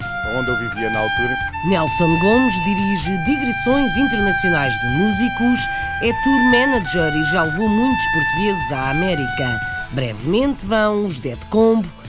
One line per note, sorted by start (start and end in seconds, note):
0.00 0.75 F5
0.75 1.51 G5
1.52 3.04 A5
3.04 6.08 G5
6.09 6.84 A5
6.84 7.60 F#5
7.60 8.74 A5
8.74 9.12 G5
9.12 9.88 F#5